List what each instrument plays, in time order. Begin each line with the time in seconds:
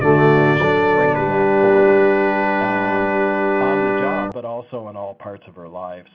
0.00 tuba D3, trombone A3, horn F#4, trumpet D5
0.59 tuba F#3, trombone D4, horn A4
1.14 tuba G3, horn G4, trumpet B4